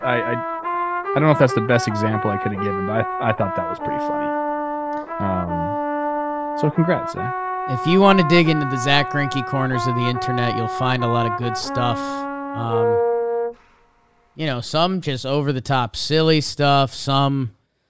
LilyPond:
\new Staff \with { instrumentName = "trombone" } { \time 4/4 \tempo 4 = 142 e'4. f'4 g'8 e'8 g'8 | fis'8 e'8 fis'4 g'4 fis'4 | e'4 d'2. | e'4 d'2. |
e'4 fis'2 f'4 | fis'2. f'4 | fis'2 f'4 fis'8 cis'8~ | cis'2 ais2 | }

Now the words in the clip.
I I, I don't know if that's the best example I could have given, but I, I thought that was pretty funny. Um, so congrats, Zach. If you want to dig into the Zach Greinke corners of the internet, you'll find a lot of good stuff. Um, you know, some just over the top silly stuff, some